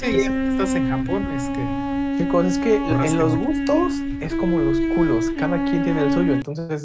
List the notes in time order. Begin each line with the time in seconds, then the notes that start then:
0.00 C4
1.07 C#4
4.30 E4
5.35 C#4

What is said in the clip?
que que ya estás en Japón, es que... Chicos, es que en los mucho. gustos es como los culos, cada quien tiene el suyo, entonces